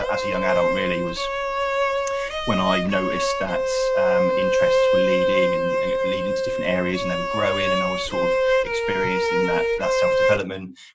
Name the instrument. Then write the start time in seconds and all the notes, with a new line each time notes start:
violin
0.00 C5
1.15 C#5
2.29 D#5
2.90 C#5
3.47 C5
6.93 C#5
8.11 C5
8.64 A#4
9.81 C5